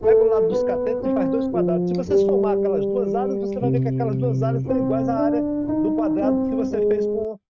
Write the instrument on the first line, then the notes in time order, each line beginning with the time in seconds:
tuba
0.01 A3
0.51 B3
1.02 C4
1.53 F3
2.08 G3
3.61 C3
4.67 C4
5.16 D4
5.68 D#4
6.21 C4
6.71 G#3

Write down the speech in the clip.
Pega o lado dos catetos e faz dois quadrados. Se você somar aquelas duas áreas, você vai ver que aquelas duas áreas são iguais à área do quadrado que você fez com